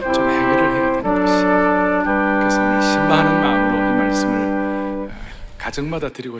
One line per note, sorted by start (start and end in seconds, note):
0.00 1.03 C3
0.00 1.02 E4
0.00 1.02 G4
0.00 1.02 C5
1.02 2.05 F#3
1.02 5.09 D4
1.02 2.04 A4
1.02 2.04 D5
2.04 5.10 G3
2.04 5.09 G4
2.04 5.10 B4